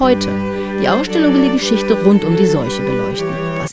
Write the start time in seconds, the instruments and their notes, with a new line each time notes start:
0.00 cello G2, viola D4, violin G4 B4
0.53 cello G3
0.79 violin C5
1.04 cello F#3, violin A4 D5
1.58 cello G3, violin G4 B4
2.12 cello F#3, violin A4
2.61 cello G3, violin G4 B4
3.15 cello E3, viola G3, violin C#5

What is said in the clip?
heute. Die Ausstellung will die Geschichte rund um die Seuche beleuchten. Was